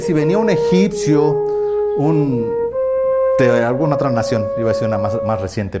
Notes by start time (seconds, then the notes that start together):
0.00 A#4
0.89 G#4
2.28 A#4
2.71 C5
3.69 C#5